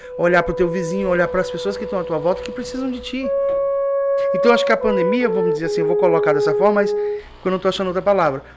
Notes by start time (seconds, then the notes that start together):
0.00 B4
3.20 C#5
4.80 B4
5.20 A4
5.63 G#4